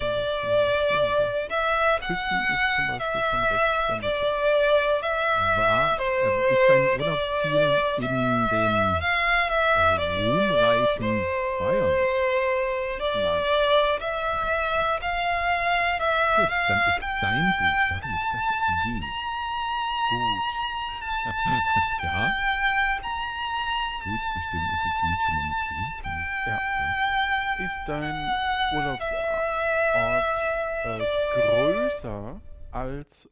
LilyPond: \new Staff \with { instrumentName = "violin" } { \time 4/4 \tempo 4 = 60 d''4. e''8 fis''4 e''4 | d''4 e''4 c''4 d''4 | e''4 f''8 e''8 d''4 c''4~ | c''4 d''4 e''4 f''4 |
e''8 f''8 g''4 a''4 ais''4~ | ais''4 a''4 g''4 ais''4 | a''2 g''2 | fis''4 e''2 d''4 | }